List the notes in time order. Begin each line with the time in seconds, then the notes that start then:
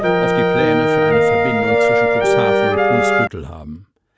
0.00 F3 A#4 D#5 G5
0.57 D#3
1.10 A#3 F5
1.66 D5
2.20 G3 G5
2.70 G#4
2.77 F5